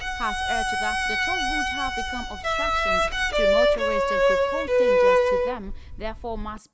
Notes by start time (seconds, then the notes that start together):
0.00 F#5
2.43 E5
3.11 F#5
3.32 D5
3.78 C#5
4.67 B4